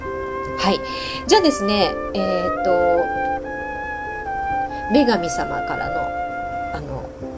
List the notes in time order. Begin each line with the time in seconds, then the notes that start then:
0.00 C5
1.26 D5
2.15 D#5
2.56 F5
2.96 G5
3.43 G#5
4.25 G5
4.68 G#5
5.10 F5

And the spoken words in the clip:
はい。じゃあですねえー、っと女神様からのあの